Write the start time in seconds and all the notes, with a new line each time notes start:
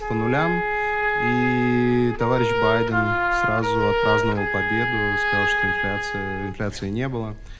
0.00 G#4
2.19 A#4
2.91 F4
3.62 A#4
4.35 G#4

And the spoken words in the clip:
по нулям. И товарищ Байден сразу отпраздновал победу, сказал, что инфляция, инфляции не было.